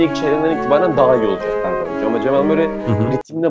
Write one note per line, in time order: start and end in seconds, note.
0.00 0.47 C#4
0.00 0.48 E4
0.00 1.37 C#5
0.00 0.48 G#5
0.47 0.93 A3
0.47 0.71 F#4
0.47 0.94 F#5
0.71 0.94 G#4
0.94 1.40 F#3
0.94 1.40 A4
0.94 1.84 D#5
1.39 1.87 G#3
1.39 1.62 G#4
1.39 1.84 C5
1.63 1.84 F#4
1.84 2.33 C#4
1.84 2.30 E4
1.84 2.30 G#4
1.84 2.76 C#5
2.31 2.77 G3
2.31 3.21 D#4
2.31 2.77 A#4
2.77 3.21 G#3
2.77 3.21 G#4
2.77 3.21 B4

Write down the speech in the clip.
ilk çeyreğinden itibaren daha iyi olacaklar bence. Ama Cemal Murray ritimle